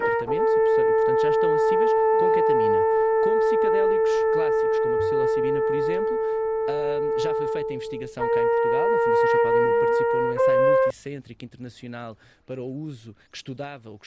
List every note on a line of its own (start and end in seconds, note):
0.00 0.26 A#4
0.27 8.18 A4
8.18 10.36 A#4
10.36 10.90 C5